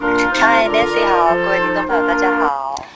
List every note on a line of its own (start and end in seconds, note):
0.00 0.32 A#2
0.00 0.29 D4
0.00 0.63 F4
0.00 0.31 A#4
0.29 0.65 C3
0.29 0.60 D#4
0.29 0.62 C5
0.60 0.93 D3
0.60 1.54 F4
0.60 1.24 A#4
0.60 1.27 D5
0.93 1.24 D#3
1.24 1.87 F3
1.24 1.86 A4
1.24 1.89 C5
1.57 1.88 D#4
1.87 2.48 A#3
1.87 2.48 D4
1.87 2.48 F4
1.87 2.48 A#4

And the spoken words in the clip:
嗨，Nancy 好，各位听众朋友，大家好。